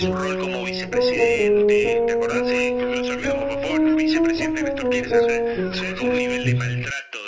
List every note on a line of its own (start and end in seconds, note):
0.00 0.91 F#3
0.92 1.15 B3
1.17 1.37 A#3
1.37 1.83 G#3
1.84 2.30 A#3
2.30 3.22 B3
3.24 3.68 C#4
3.68 4.14 D#4
4.14 4.37 E4
4.39 4.60 D#4
4.60 4.81 C#4
4.81 5.04 B3
5.10 5.56 A#3
5.56 6.00 F#3
6.00 6.44 B3
6.44 6.90 B2